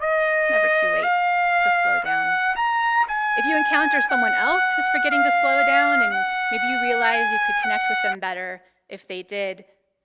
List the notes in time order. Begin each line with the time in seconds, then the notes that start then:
0.00 D#5
1.02 F5
2.04 F#5
2.55 A#5
3.08 G#5
4.09 F#5
5.10 F5
6.11 F#5
7.12 G#5
7.63 F#5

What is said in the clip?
It's never too late to slow down. If you encounter someone else who's forgetting to slow down and maybe you realize you could connect with them better if they did,